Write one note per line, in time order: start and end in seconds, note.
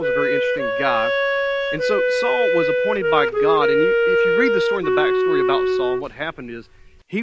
0.00 0.58 B4
0.58 1.78 C#5
1.78 2.98 B4
3.00 3.30 A#4
3.32 3.58 G#4
3.58 4.78 A#4
4.82 6.02 F#4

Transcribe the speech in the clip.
was a very interesting guy. And so Saul was appointed by God. And you, if you read the story in the backstory about Saul, and what happened is he